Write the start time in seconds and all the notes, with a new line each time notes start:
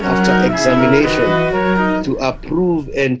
0.00 F#3 C#4 A#4 F#5
0.26 D#4
0.47 C#3 E4 G#4 E5
0.77 A#4
1.00 D#3 F#4 B4 D#5
1.25 E3
1.52 F#3 A#4 C#5
1.76 D#4 D#5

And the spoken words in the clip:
after examination, to approve and